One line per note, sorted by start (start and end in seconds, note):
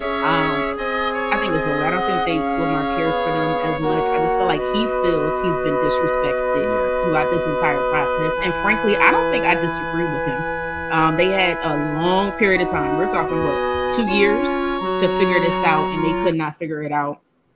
0.00 0.75 C#4
0.00 3.78 G#4
0.00 0.74 C#5
0.00 0.76 E5
0.76 2.26 C4
0.76 1.13 D#5
0.76 1.90 G#5
1.13 1.51 C#5
1.54 2.28 D#5
1.90 2.27 F#5
2.26 3.02 C#4
2.26 4.56 C#5
2.26 3.79 F5
3.03 3.79 B3
3.80 4.56 A#3
3.80 8.36 F#4
3.80 4.55 F#5
4.55 8.36 B3
4.55 13.27 B4
4.55 8.34 D#5
8.35 11.02 E3
8.35 12.51 E4
8.35 12.53 G#5
11.02 12.54 E4
12.51 13.27 D#4
12.51 14.03 F#4
12.51 13.28 F#5
13.27 14.03 B3
13.27 14.03 D#5
13.27 14.78 G#5
14.06 14.80 C#4
14.06 14.82 F4
14.06 16.33 C#5
14.78 16.32 F#3
14.78 15.93 F#4
14.78 16.30 A#5
15.93 16.31 F4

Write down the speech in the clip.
Um, I think it's over. I don't think they Lamar cares for them as much. I just feel like he feels he's been disrespected yeah. throughout this entire process. And frankly, I don't think I disagree with him. Um, they had a long period of time. We're talking what two years to figure this out, and they could not figure it out